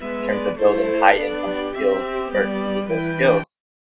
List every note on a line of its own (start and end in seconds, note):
0.00 0.55 G#3
0.00 0.58 B3
0.00 0.57 B4
0.00 0.29 E5
0.30 0.58 D5
0.55 1.13 A3
0.55 1.16 E4
0.55 1.41 A4
0.55 1.15 C5
1.15 1.74 B3
1.15 1.74 D4
1.15 1.73 D5
1.41 2.84 G4
1.73 2.32 C4
1.73 2.25 C4
1.73 2.31 E5
2.25 2.83 B3
2.32 2.88 G3
2.32 2.88 D5
2.84 3.44 E3
2.84 3.17 E4
2.84 3.42 B4
2.84 3.44 G5
3.17 3.44 D4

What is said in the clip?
in terms of building high income skills first. You need those skills